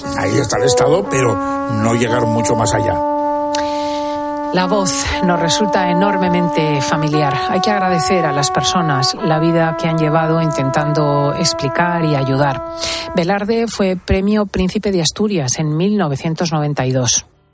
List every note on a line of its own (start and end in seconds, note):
0.00 0.51 C#4
0.52 1.03 B3
1.04 2.04 C#4
2.04 4.57 D4
4.57 5.08 C#4
5.10 7.11 D4
7.11 9.15 F#4
9.19 13.26 E4